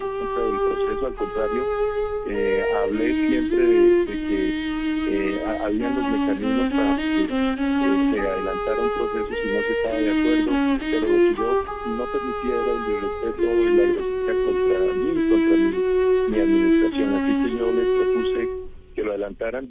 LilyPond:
\new Staff \with { instrumentName = "viola" } { \time 4/4 \tempo 4 = 103 g'2 gis'2 | ais'4 dis'4 f'4 dis'4~ | dis'2 cis'4 c'8 cis'8 | dis'8 c'8 cis'4 gis'2 |
ais'4 dis'4 cis'8 dis'8 f'8 g'8 | gis'2. f'4 | fis'2 e'4 fis'4 | e'4 cis'4 fis'2 | }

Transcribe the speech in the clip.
en contra del proceso, al contrario, eh, hablé siempre de, de que eh, ha- habían los mecanismos para que eh, se adelantara un proceso si no se estaba de acuerdo, pero lo que yo no permitía era el irrespeto y la grosería contra mí y contra mi, mi administración, así que yo les propuse que lo adelantaran,